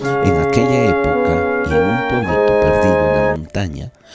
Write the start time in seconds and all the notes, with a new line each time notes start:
0.00 C#3 C#4 G#4 F5
0.58 C#4
1.12 B3
1.69 A#3 A#4 G5
2.22 D#4 C5 G#5
2.29 G#3